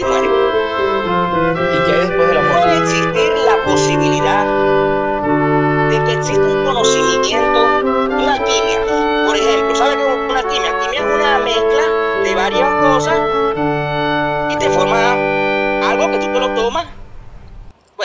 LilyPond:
<<
  \new Staff \with { instrumentName = "oboe" } { \time 4/4 \tempo 4 = 115 c''2. e''4 | d''4 e''8 d''8 c''2 | b'2 a'2 | b'4 c''4 d''4 e''8 f''8 |
g''4 fis''4 e''2 | cis''4 d''4 cis''2 | d''4 e''4 fis''2 | g''1 | }
  \new Staff \with { instrumentName = "clarinet" } { \time 4/4 g'4 a'4. b'8 c''4 | b'2~ b'8 a'8 g'8 fis'8 | g'2 fis'2 | g'4 fis'4 g'2 |
a'1~ | a'4 b'4 a'2~ | a'1 | b'1 | }
  \new Staff \with { instrumentName = "trombone" } { \time 4/4 e'2 f'4 g'4~ | g'4 gis'4 e'4 d'4~ | d'1~ | d'4 c'4 d'4 c'8 d'8 |
e'4 d'4 cis'2 | fis'4 e'2. | d'4. cis'8 d'2~ | d'1 | }
  \new Staff \with { instrumentName = "tuba" } { \time 4/4 c'8 ais8 a8 g8 f8 e8 f16 e16 f8 | g8 f8 e4 a4 d4 | g2 d2 | g4 a4 b4 c'4 |
cis'4 d'4 a2~ | a4 gis4 a4~ a16 g8. | fis8 d8 a4 d2 | g1 | }
>>